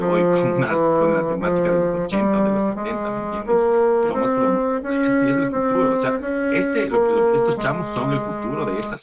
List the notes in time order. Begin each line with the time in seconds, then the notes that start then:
0.00 F3
0.67 E3
1.39 F3
2.10 G3
2.75 G#3
3.46 A#3
4.12 C4
4.82 C#4
5.51 C4
6.20 C#4
6.91 A#3
7.56 G#3